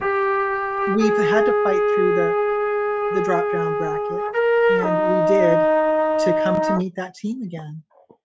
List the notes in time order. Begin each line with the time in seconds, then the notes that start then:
0.00 G4
0.99 G#4
4.33 A#4
4.82 D#4